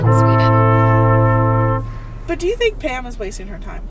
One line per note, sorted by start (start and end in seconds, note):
0.00 1.78 A2
0.00 1.83 C4
0.00 1.81 E4
0.00 1.83 A4